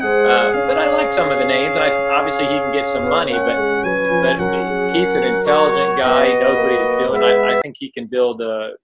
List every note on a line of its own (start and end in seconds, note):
0.00 0.53 G#3
0.00 3.28 G#4
0.00 0.53 C5
0.00 0.53 F#5
0.53 2.99 C#4
0.53 3.80 C#5
0.53 3.26 F5
3.02 3.29 B3
3.28 3.55 A#3
3.28 5.45 C#4
3.28 3.83 F#5
3.55 3.83 G#3
3.82 4.09 F#3
3.82 4.37 B4
3.82 4.38 G#5
4.09 4.37 F3
4.38 6.02 F#3
4.38 4.65 A#4
4.38 5.46 F#5
4.66 4.91 G#4
4.91 6.00 A#4
5.45 7.08 F#4
5.45 6.00 C#5
6.02 6.55 B3
6.02 7.62 B4
6.02 7.11 D#5
6.55 7.10 A#3
7.10 7.62 G#3
7.10 7.62 B3
7.10 7.62 E5